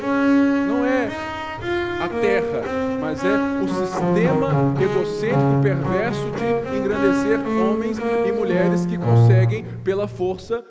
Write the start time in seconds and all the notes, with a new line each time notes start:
0.00 C#4
1.07 D#4
1.60 F4
2.10 A#3
2.65 C4
3.17 C#4
3.68 F#3
3.99 F3
4.27 D#3
4.50 C#3
4.79 G#3
5.30 C#3
5.85 F#3
6.08 G#3
6.38 A#3
6.64 C4
6.92 C#4
7.44 A3
7.98 A#3
8.51 F3
9.03 A#2